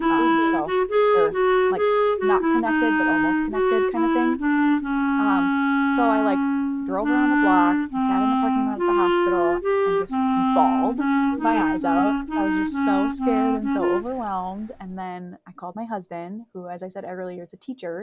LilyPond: \new Staff \with { instrumentName = "clarinet" } { \time 4/4 \tempo 4 = 137 e'4. fis'8 gis'4 fis'4 | gis'4 fis'8 e'8 dis'2 | fis'4 e'4 d'4 cis'4~ | cis'1 |
d'2 c'2 | f'2 g'4 c'4~ | c'4 cis'4 dis'4 cis'4 | dis'4 cis'4 c'4 cis'8 f'8 | }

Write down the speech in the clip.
Um, mm-hmm. so they're like not connected but almost connected kind of thing. Um, so I like drove around the block and sat in the parking lot at the hospital and just bawled my mm-hmm. eyes out. So I was just so scared and so overwhelmed. And then I called my husband, who, as I said earlier, is a teacher.